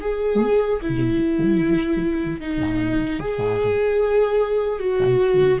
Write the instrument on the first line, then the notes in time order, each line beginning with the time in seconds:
viola
0.00 G#4
0.81 E4
2.40 D#4
3.19 G#4
4.79 F#4